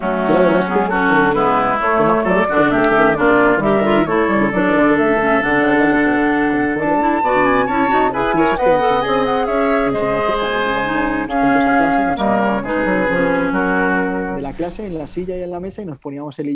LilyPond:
<<
  \new Staff \with { instrumentName = "flute" } { \time 4/4 \tempo 4 = 133 fis'4. gis'8 a'4 b'4 | cis''4 d''4 e''4 d''4 | e''4 cis''4 d''4 e''4 | fis''2. a''4~ |
a''8 gis''8 a''4 gis''4 fis''4 | gis''8 fis''8 e''4 dis''4 gis''4~ | gis''4 f''2 dis''8 cis''8 | b'2 ais'2 | }
  \new Staff \with { instrumentName = "oboe" } { \time 4/4 cis'2 fis'4 e'4~ | e'4 a'8 fis'8 g'4 f'4 | ais'4 a'2.~ | a'1 |
d''4 cis''4 b'8 cis''8 dis''4~ | dis''4 cis''4 c''2~ | c''4 gis'2 ais'4 | gis'2 fis'2 | }
  \new Staff \with { instrumentName = "clarinet" } { \time 4/4 a4. b8 cis'4 b4 | a4. d'4 cis'8 d'4 | g'8 f'8 e'4 d'4. cis'8 | d'2.~ d'8 e'8 |
fis'4 e'8 fis'8 gis'8 ais'8 b'8 a'8 | gis'1 | dis'4 cis'2 ais4 | dis'4 cis'2. | }
  \new Staff \with { instrumentName = "bassoon" } { \time 4/4 fis2. gis4 | a4 fis8 d8 a4 ais4 | g4 a8 g8 fis8 d8 a4 | d2. d'4 |
b4 cis'8 dis'8 e'4 b4 | c'4 cis'4 gis2~ | gis4 cis'2 g4 | gis8 fis8 f4 fis2 | }
>>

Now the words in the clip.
Yo la verdad es que eh, tema Forex, empecé, bueno, como ha comentado Ima, yo empecé todo el tema de renta variable con, con Forex y lo más curioso es que me enseñó, me enseñó César. Íbamos juntos a clase, nos sentábamos al final de, de la clase en la silla y en la mesa y nos poníamos él y